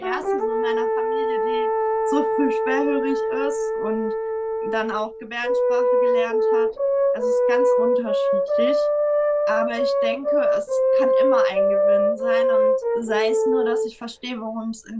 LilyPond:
\new Staff \with { instrumentName = "horn" } { \time 4/4 \tempo 4 = 138 fis'8 g'8 a'2.~ | a'1~ | a'1~ | a'8 b'2 a'4 cis''8~ |
cis''8 b'2 cis''4 d''8~ | d''2~ d''8 cis''4 d''8~ | d''8 c''2 d''4. | c''4. ais'8 a'2 | }